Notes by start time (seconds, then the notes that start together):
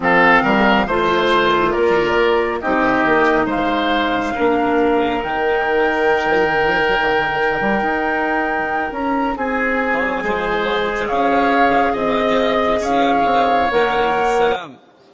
0.00 F3 C4 A4 F5
0.42 G3 A#4
0.86 A3 F4 C5
1.71 A#3 A#4 D5
2.60 C4 D#4 G4 D#5
3.05 A#3
3.45 G#3 C5 F5
4.35 A#3 D4 A#4
5.22 D#3 D#4 G5
7.60 G3
7.82 D#4
8.91 C#4 A#5
9.36 C4 G#4 G#5
10.20 G#3 G#4 C5
11.08 C#4 C#5 F5
11.92 C4 D#5
12.80 C#4 C#5 F5
13.25 C4
13.70 A#3 A#4 F#5